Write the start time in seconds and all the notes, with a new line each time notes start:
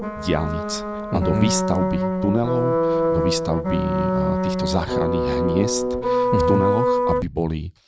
0.00 G#3
1.19 F#3
2.42 E3
3.63 F#3
4.86 B2
6.01 B3